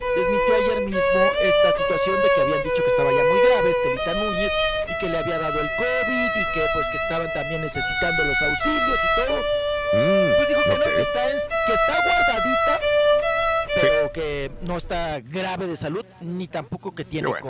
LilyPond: \new Staff \with { instrumentName = "violin" } { \time 4/4 \tempo 4 = 136 b'2 cis''4 d''4 | cis''2 b'2~ | b'4 dis''2 e''4~ | e''1~ |
e''4. fis''2 e''8~ | e''4 d''2.~ | d''2 e''4 f''4 | e''4 d''4 e''4 d''4 | }